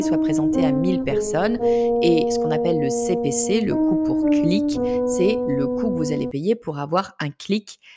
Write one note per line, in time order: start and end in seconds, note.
0.00 0.53 D#4
0.53 1.06 C4
1.09 1.59 G#3
1.59 3.69 A#3
3.70 4.22 D#4
4.22 4.74 D4
4.75 6.31 B3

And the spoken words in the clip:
soit présentée à 1000 personnes. Et ce qu'on appelle le CPC, le coût pour clic, c'est le coût que vous allez payer pour avoir un clic